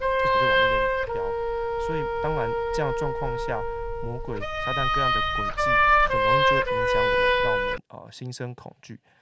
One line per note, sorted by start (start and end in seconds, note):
0.00 1.07 C5
1.07 4.40 A#4
4.40 5.51 D#5
5.56 6.09 D5
6.09 6.64 C5
6.66 7.77 B4